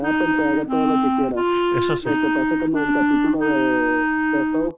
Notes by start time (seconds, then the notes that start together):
0.00 D#4
0.66 C4
1.33 F4
2.02 D#4
2.71 D4
3.37 D#4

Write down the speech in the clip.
Apple te haga todo lo que quiera. eso sí. Que te pase como en el capítulo de, de South